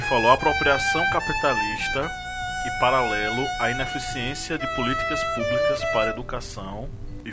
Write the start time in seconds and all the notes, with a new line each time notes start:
0.00 G#5
0.39 G5
1.19 A5
1.78 G5
2.02 F#5
4.59 E5
5.38 D5
5.79 E5